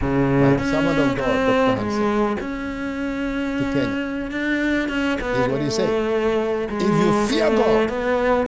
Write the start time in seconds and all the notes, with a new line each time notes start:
0.01 C#3
0.58 C#4
1.19 C4
1.77 G#3
2.40 C#4
4.31 D4
4.88 C#4
5.20 B3
5.50 A3
6.69 G#3
7.30 A3
7.88 B3